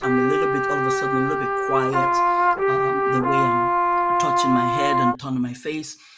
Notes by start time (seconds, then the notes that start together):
0.02 G4
1.92 F4
2.57 G4
3.23 F4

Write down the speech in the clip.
I'm a little bit, all of a sudden, a little bit quiet. Um, the way I'm touching my head and turning my face.